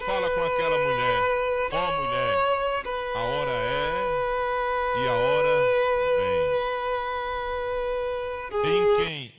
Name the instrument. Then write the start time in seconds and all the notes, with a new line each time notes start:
violin
0.00 B4
1.70 C#5
2.85 B4
8.50 G#4